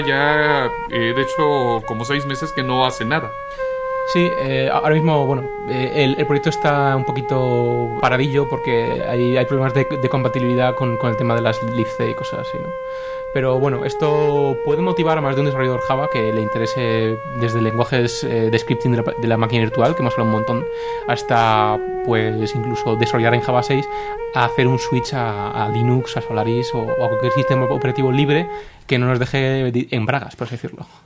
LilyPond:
\new Staff \with { instrumentName = "flute" } { \time 4/4 \tempo 4 = 67 ais'4 c''4 cis''2 | c''4 ais'4 gis'2~ | gis'4 ais'4 c''2~ | c''2. gis'4 |
ais'4 c''2 cis''4 | ais'2 c''4 ais'8 gis'8 | fis'4 gis'2 ais'4 | gis'4 ais'4 c''4 gis'4 | }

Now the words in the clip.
ya, eh, de hecho, como seis meses que no hace nada. Sí, eh, ahora mismo, bueno, eh, el, proyecto está un poquito paradillo porque hay, hay problemas de, compatibilidad con, el tema de las libc y cosas así, ¿no? Pero bueno, esto puede motivar a más de un desarrollador Java que le interese desde lenguajes eh, de scripting de la, de la máquina virtual, que hemos hablado un montón, hasta pues incluso desarrollar en Java 6 a hacer un switch a, Linux, a Solaris o, o a cualquier sistema operativo libre que no nos deje en bragas, por así decirlo.